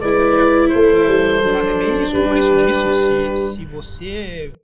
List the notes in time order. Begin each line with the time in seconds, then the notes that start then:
0.00 G#3 E4 B4 D5
0.68 A3 A4 C5
1.07 G3
1.42 F#3 D4
2.11 G3 G4 B4